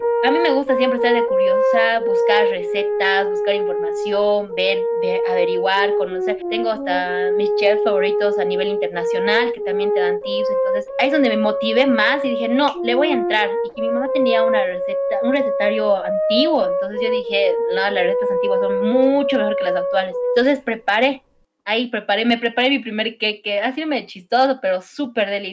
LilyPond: \new Staff \with { instrumentName = "horn" } { \time 4/4 \tempo 4 = 94 ais'4 c''8 ais'8 c''4 ais'4 | gis'2. ais'4~ | ais'4 gis'8 fis'8 f'8 cis'8 gis'4~ | gis'2 ais'4 gis'4 |
c''4 cis''2. | f'4 ais'8 cis''8 c''4 cis''4~ | cis''4 dis''4 cis''8 b'8 ais'4 | b'2 cis''4. b'8 | }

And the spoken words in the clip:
a mí me gusta siempre estar de curiosa, buscar recetas, buscar información, ver, averiguar, conocer. Tengo hasta mis chefs favoritos a nivel internacional que también te dan tips. Entonces, ahí es donde me motivé más y dije, no, le voy a entrar. Y que mi mamá tenía una receta, un recetario antiguo. Entonces yo dije, no, las recetas antiguas son mucho mejor que las actuales. Entonces preparé ahí preparé, me preparé mi primer cake, así me chistoso, pero súper deli.